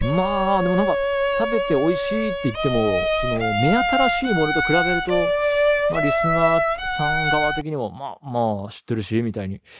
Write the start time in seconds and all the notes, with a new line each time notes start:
0.01 C#5
2.54 D#5
3.40 F5
4.23 F#5
5.09 D5
5.93 E5
6.78 F#5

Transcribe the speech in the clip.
まあ、でもなんか、食べて美味しいって言っても、その、目新しいものと比べると、まあ、リスナーさん側的にも、まあ、まあ、知ってるし、みたいに